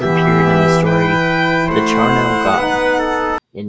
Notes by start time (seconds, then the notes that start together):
0.00 E3 B3 G4 E5
0.84 E4 B4 G5
1.67 A3 C5 F#5
2.55 B3 D#4 B4
2.98 A4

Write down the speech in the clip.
appeared in the story The Charnel God in